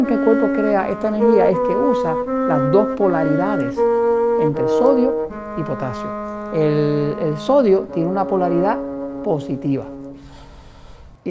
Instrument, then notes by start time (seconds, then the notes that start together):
bassoon
0.00 C#4
0.76 G#3
1.18 A#3
1.51 B3
2.25 C4
2.98 C#4
3.75 A#3
4.53 D#3
5.29 G#3
7.87 C#3